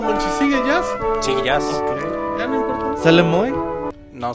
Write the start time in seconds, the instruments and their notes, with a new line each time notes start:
0.00 bassoon D4, saxophone A4 D5, flute F#5
0.50 bassoon G#3, saxophone B4, flute E5
0.98 bassoon A3, saxophone A4 C#5
1.21 saxophone G4
1.45 bassoon D3, saxophone F#4 A4, flute D5
1.95 bassoon G#3, saxophone E4 B4
2.44 bassoon A3, saxophone A4, flute C#5
2.96 bassoon D3, saxophone F#4, flute B4
3.45 bassoon E3, saxophone E4 G#4
3.79 saxophone D4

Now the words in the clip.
Monchis, ¿sigue Jazz? sí, ya s- Ok, ya no importa nada. ¿Sale Moy? no